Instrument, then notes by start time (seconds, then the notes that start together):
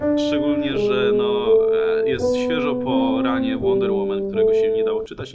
tuba
0.00 D4
0.73 G#3
1.44 A3
2.19 B3
2.88 C4
3.61 G3
4.33 A3